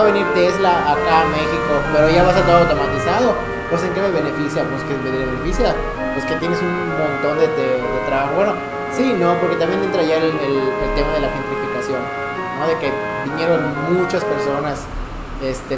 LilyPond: <<
  \new Staff \with { instrumentName = "trumpet" } { \time 4/4 \tempo 4 = 131 ais'8 c''8 d''4 dis''4 d''4 | g''4 f''4 dis''4 d''4~ | d''4 dis''2.~ | dis''4 gis''4 fis''4 f''4 |
fis''2 f''2~ | f''4 g''4. gis''16 ais''16 gis''4~ | gis''2 f''4 ais''4 | gis''4 fis''4 f''4 dis''4 | }
  \new Staff \with { instrumentName = "trumpet" } { \time 4/4 f'4 ais'4 c''4 ais'4~ | ais'4 a'4 ais'8 c''8 ais'4~ | ais'1 | c''8 cis''8 dis''4 c''4 cis''4~ |
cis''4 c''4 gis'4 cis''4~ | cis''4. c''8 cis''4 c''4~ | c''2 cis''2 | c''4 ais'4 gis'8 ais'8 c''4 | }
  \new Staff \with { instrumentName = "trombone" } { \time 4/4 d'4 g'4 f'2 | dis'8 d'8 c'4 g'4 f'8 g'8 | gis'4 g'2. | gis'4 dis'4 gis'2 |
ais'4 dis'4 cis'4 gis'4 | ais'4. gis'8 ais'8 g'8 dis'4~ | dis'4 gis'2 fis'8 f'8 | dis'4 cis'8 dis'8 f'8 fis'8 gis'4 | }
  \new Staff \with { instrumentName = "tuba" } { \time 4/4 ais8 a8 g4 a4 ais4 | dis4 f4 g8 gis8 ais4~ | ais4 dis2. | gis8 ais8 c'4 gis4 cis'4 |
ais4 gis4 cis'4. c'8 | ais8 gis8 dis'4 dis4 gis4~ | gis2 cis'4 fis4 | gis4 ais8 c'8 cis'4 gis4 | }
>>